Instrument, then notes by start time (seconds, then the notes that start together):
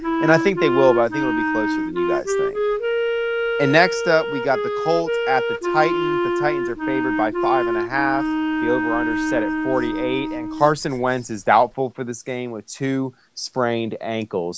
clarinet
0.00 E4
0.53 F4
1.08 D#4
1.92 F4
2.24 G4
2.52 G#4
2.79 A#4
4.49 G#4
5.03 A#4
5.61 F4
6.75 D#4
7.31 F4
7.91 D#4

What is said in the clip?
And I think they will, but I think it'll be closer than you guys think. And next up, we got the Colts at the Titans. The Titans are favored by five and a half. The over under set at 48. And Carson Wentz is doubtful for this game with two sprained ankles.